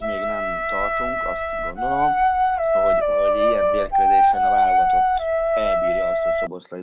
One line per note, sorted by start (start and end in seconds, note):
0.00 1.73 E5
1.74 2.57 F#5
2.57 3.01 E5
3.01 3.87 D5
3.91 4.32 G5
4.32 5.18 F#5
5.18 6.47 E5